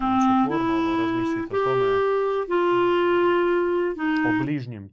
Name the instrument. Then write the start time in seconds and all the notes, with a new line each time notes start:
clarinet
0.00 C4
0.48 E4
1.50 G4
2.47 F4
3.95 D#4